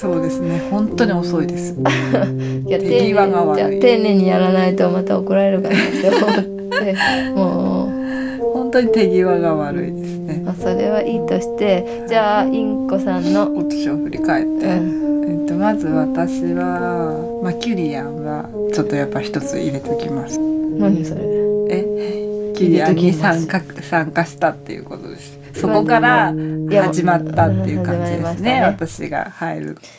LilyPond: \new Staff \with { instrumentName = "tuba" } { \time 4/4 \tempo 4 = 68 c'4 f4 c4 g4~ | g1 | c'4. ais8 a8 g8 f4 | ais2 c'4 d'4 |
dis'4 d'4 c'4 ais4~ | ais4 gis4 cis'8 ais8 dis'8 dis8 | gis2 cis2~ | cis4 dis2 gis,4 | }